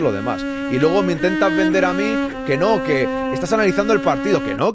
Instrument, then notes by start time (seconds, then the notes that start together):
cello
0.00 C#4
1.18 D#4
1.72 C#4
2.32 C4
3.45 C#4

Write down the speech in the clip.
lo demás. Y luego me intentas vender a mí que no, que estás analizando el partido, que no,